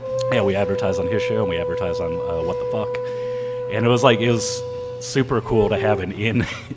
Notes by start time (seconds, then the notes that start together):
0.00 C5
0.53 B4
5.46 A4
5.72 G4